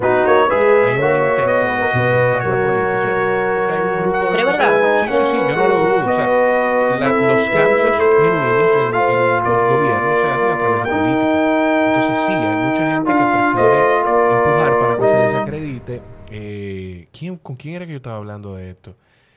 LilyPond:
<<
  \new Staff \with { instrumentName = "trumpet" } { \time 4/4 \tempo 4 = 124 b'8 cis''8 e''2 dis''4~ | dis''4 cis''2.~ | cis''8 fis''4 gis''4 fis''4.~ | fis''8 dis''2 e''4.~ |
e''8 c''2 f''4 d''8~ | d''2~ d''8 g''4.~ | g''2. f''4 | dis''4 d''2 dis''4 | }
  \new Staff \with { instrumentName = "horn" } { \time 4/4 fis'4 b'4 cis''4. b'16 ais'16 | b'4 ais'2.~ | ais'4. b'4 cis''8 b'8 ais'8~ | ais'8 b'2 a'4 b'8~ |
b'8 a'2 c''4 ais'8~ | ais'1~ | ais'1 | c''4 ais'2. | }
  \new Staff \with { instrumentName = "trombone" } { \time 4/4 dis'4 gis'4 fis'2~ | fis'1~ | fis'4. e'8 dis'8 cis'4 fis'8~ | fis'2~ fis'8 e'4.~ |
e'2~ e'8 f'4.~ | f'2~ f'8 dis'4.~ | dis'2. f'4~ | f'2. dis'4 | }
  \new Staff \with { instrumentName = "tuba" } { \time 4/4 b8 ais8 gis4 ais4 b4 | b,4 fis2.~ | fis4. gis4 ais4 gis8 | fis8 b2 c'4 gis8~ |
gis8 a2. ais8~ | ais2~ ais8 dis'4.~ | dis'2. d'4 | a4 ais2 g4 | }
>>